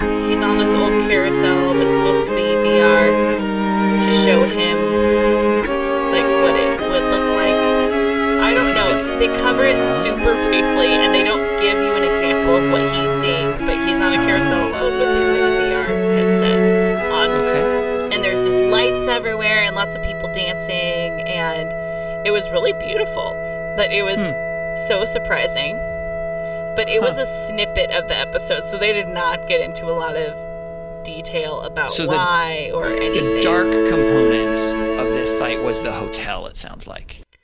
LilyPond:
<<
  \new Staff \with { instrumentName = "violin" } { \time 4/4 \tempo 4 = 53 gis'4. ais'8 c''4 ais'4 | c''4 cis''4 dis''4 e''4 | dis''4 gis''4 e''2 | gis''4 fis''4 e''2 |
dis''4 e''2.~ | e''1~ | e''1~ | e''4 cis''2. | }
  \new Staff \with { instrumentName = "violin" } { \time 4/4 dis'4 f'8 g'8 gis'4 ais'4 | gis'4 g'4 gis'2 | fis'4 gis'2. | cis''2. b'4~ |
b'1~ | b'1~ | b'1~ | b'4 a'2. | }
  \new Staff \with { instrumentName = "viola" } { \time 4/4 c'4 cis'4 dis'2~ | dis'4 cis'4 dis'4 cis'4 | ais4 dis'4 cis'2 | e'4 fis'4 a'4 gis'4 |
fis'4 gis'2.~ | gis'1~ | gis'1~ | gis'4 e'2. | }
  \new Staff \with { instrumentName = "cello" } { \time 4/4 gis4 cis4 gis4 g4 | gis4 ais4 c'4 cis'4~ | cis'4 c'4 cis'4 cis4 | cis'4 a4 fis4 b4 |
b,4 e2.~ | e1~ | e1~ | e4 a2. | }
>>